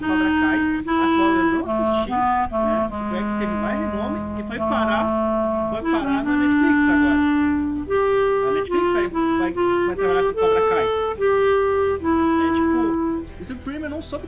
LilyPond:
\new Staff \with { instrumentName = "clarinet" } { \time 4/4 \tempo 4 = 145 dis'2 e'2 | a4 b4 a4 gis4~ | gis2. a4~ | a2 e'8 cis'8 d'4~ |
d'2. g'4~ | g'4 f'4 e'4 f'4 | g'4 a'2 g'4~ | g'4 e'2. | }